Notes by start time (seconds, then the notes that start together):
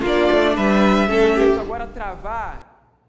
0.00 A#3 D4 F4
0.06 D5
0.31 A3
0.55 G3 B4 E5
1.07 A3 C#4 A4
1.35 G4